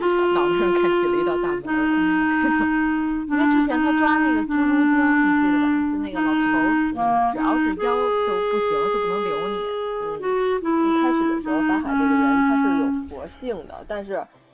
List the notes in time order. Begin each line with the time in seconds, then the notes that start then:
0.00 F4
1.64 D#4
3.27 D4
3.67 D#4
4.45 D4
6.12 D#4
6.94 A#3
7.33 D#4
7.76 G#4
10.19 F#4
10.61 E4
11.41 D#4
11.83 C#4